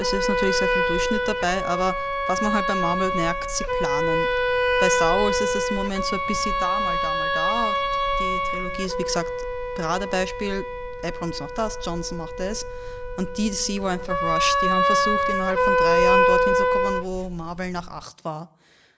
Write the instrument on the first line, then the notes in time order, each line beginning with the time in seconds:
oboe
0.00 B4
1.46 C#5
3.67 B4
5.94 C#5
8.88 B4
14.07 C#5
15.54 B4